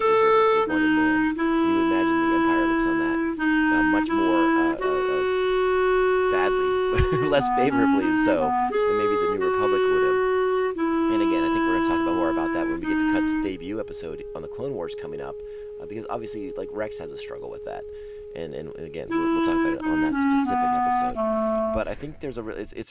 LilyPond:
\new Staff \with { instrumentName = "clarinet" } { \time 4/4 \tempo 4 = 88 a'4 dis'4 e'2~ | e'4 dis'4 e'4 fis'4~ | fis'2~ fis'8. b8 cis'8 dis'16~ | dis'16 b8 gis'4 fis'2 e'16~ |
e'2~ e'8. dis'4 gis'16~ | gis'1~ | gis'1 | e'4 dis'8 cis'8 b4 a4 | }